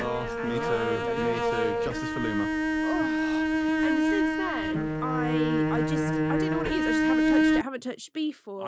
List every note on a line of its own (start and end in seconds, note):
0.00 1.90 A#3
1.91 4.74 D#4
4.74 6.65 D#3
6.69 7.61 D#4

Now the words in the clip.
Oh, the me annual too. yeah. Me too. Justice for Luma. Oh, and since then, I I just I don't know what it is. I just haven't touched it. I haven't touched beef or.